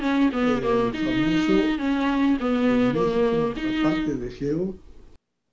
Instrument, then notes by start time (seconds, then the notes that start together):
viola
0.00 C#4
0.32 B3
0.62 A#3
0.93 D#4
1.78 C#4
2.40 B3
2.94 A#3
3.56 D#4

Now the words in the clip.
eh, famoso en México, aparte de Geo,